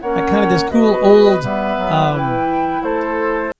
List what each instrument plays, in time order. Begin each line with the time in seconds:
0.00 bassoon A#3, clarinet C#4, oboe C#5, flute F#5
0.70 bassoon B3, clarinet F#4, oboe B4, flute D#5
1.41 bassoon G3, clarinet B3, flute E5
1.77 bassoon F#3
2.11 bassoon E3, clarinet E4
2.17 flute G5
2.82 bassoon A3, oboe A4, flute C5